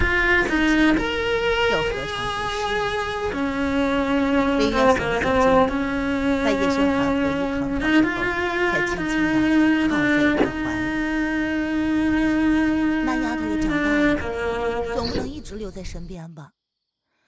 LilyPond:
\new Staff \with { instrumentName = "cello" } { \time 4/4 \tempo 4 = 127 f'4 dis'4 ais'2 | gis'2. cis'4~ | cis'2 c'8 ais8 c'4 | cis'1~ |
cis'8 dis'8 f'2 dis'4~ | dis'4 d'4 dis'2~ | dis'1~ | dis'4 d'4 ais2 | }